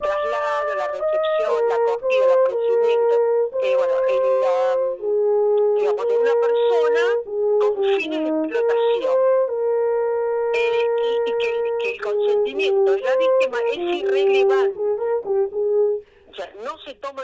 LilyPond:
\new Staff \with { instrumentName = "horn" } { \time 4/4 \tempo 4 = 120 d''2 dis''4 ais'4 | c''4 ais'2 c''4~ | c''2 gis'2 | ais'2~ ais'8 gis'4 g'8 |
dis'4 ais'4 c''4 ais'4~ | ais'1 | gis'4 g'4 c''4 ais'8 f'8 | g'4. gis'8 ais'8 g'8 gis'4 | }